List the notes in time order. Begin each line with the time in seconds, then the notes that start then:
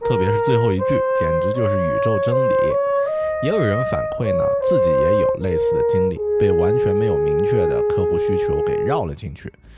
0.01 A#4
0.78 C5
1.54 C#5
2.30 C5
2.69 C#5
3.06 D#5
4.22 C#5
4.60 C5
5.40 A#4
6.15 G#4